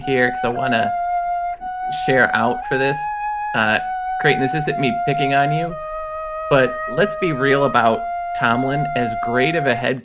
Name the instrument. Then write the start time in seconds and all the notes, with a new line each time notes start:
flute
0.00 F#5
0.53 F5
1.58 F#5
2.61 G#5
3.64 F#5
4.68 F5
5.68 D#5
7.78 F5